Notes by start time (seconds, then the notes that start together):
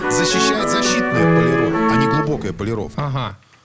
0.00 B3 D4 F#4 B4
0.29 A3 C#4 C#5
0.56 G#3 B3 E4 D5
0.84 F#3 F#4
1.15 E3 E4 G#4
1.71 A3 A4 C#5